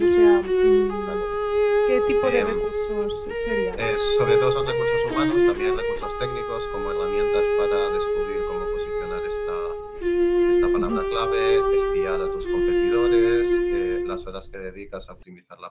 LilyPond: \new Staff \with { instrumentName = "viola" } { \time 4/4 \tempo 4 = 135 f'4 fis'4 gis'2~ | gis'2.~ gis'8 ais'8~ | ais'8 gis'2 ais'4 dis'8 | f'8 fis'8 ais'8 gis'2~ gis'8~ |
gis'1~ | gis'2~ gis'8 f'4.~ | f'8 g'2.~ g'8 | f'1 | }